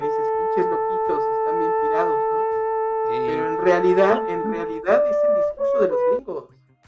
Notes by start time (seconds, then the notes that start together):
0.00 A4
4.88 D5
5.57 C#5
5.89 B4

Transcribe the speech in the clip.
dices, pinches loquitos, están bien pirados, ¿no? Pero en realidad, en realidad es el discurso de los gringos.